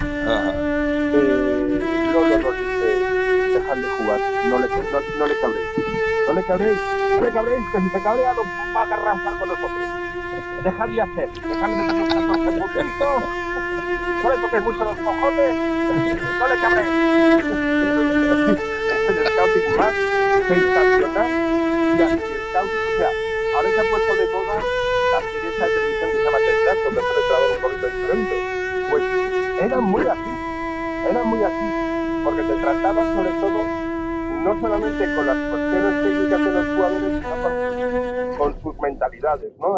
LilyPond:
\new Staff \with { instrumentName = "cello" } { \time 4/4 \tempo 4 = 50 d'4. e'8 fis'4 g'4 | a'4. g'8 f'2~ | f'4. e'4 f'4.~ | f'8 e'4 f'8 e'8 d'4 a'8~ |
a'8 g'8 fis'8 e'4 a'4.~ | a'8 b'8 a'4. b'8 fis'4~ | fis'4 e'2.~ | e'4 d'2 b4 | }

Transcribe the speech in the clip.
Ajá. eh, Lolo nos dice, dejad de jugar, no le, no, no le cabréis. No le cabréis, no le cabréis, que si se cabrea nos va a arrasar con nosotros. Dejad de hacer, dejad de meter los 14 puntitos, no le toquéis mucho los cojones, no le cabréis. Es, es- el scouting más sensacional y anti-scouting. O sea, ahora se ha puesto de moda la serie esa de televisión que se llama Ted Lasso, que es un entrenador un poquito diferente. Pues era muy así, era muy así, porque te trataba sobre todo no solamente con las cuestiones técnicas de los jugadores, sino con sus, con sus mentalidades, ¿no?